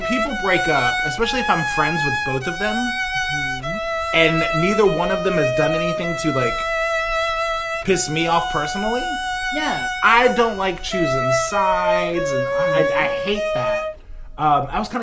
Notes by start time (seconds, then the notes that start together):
0.00 E5
0.29 F#5
1.22 G#5
2.40 F#5
3.63 E5
4.85 D#5
6.02 E5
7.87 F#5
10.90 E5
11.50 D#5
12.14 C#5
13.34 D#5